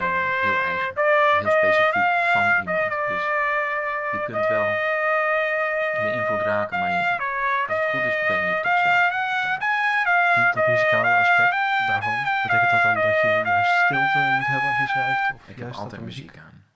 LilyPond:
\new Staff \with { instrumentName = "trumpet" } { \time 4/4 \tempo 4 = 125 c''2 d''4 dis''4 | f''4. dis''8 d''2~ | d''4 dis''2.~ | dis''2 f''4 cis''4 |
dis''2 f''4 fis''4 | gis''4 f''4 dis''4 f''4 | g''4 gis''8 g''8 f''4 dis''4 | f''4 g''4 gis''4 g''4 | }